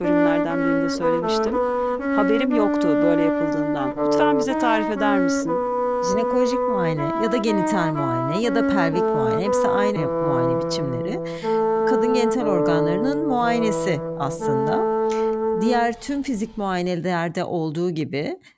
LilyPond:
\new Staff \with { instrumentName = "bassoon" } { \time 4/4 \tempo 4 = 121 d'4 cis'4 b8 a8 b4 | cis'4 d'2. | d4 dis'4 cis'4 b4~ | b2 e'4 dis'4 |
e'4 cis'4 a4 b4 | e2. a4~ | a4 d2 e4~ | e4 a2. | }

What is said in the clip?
bölümlerden birinde söylemiştim. Haberim yoktu böyle yapıldığından. Lütfen bize tarif eder misin? Jinekolojik muayene ya da genital muayene ya da pelvik muayene hepsi aynı muayene biçimleri. Kadın genital organlarının muayenesi aslında. Diğer tüm fizik muayenelerde olduğu gibi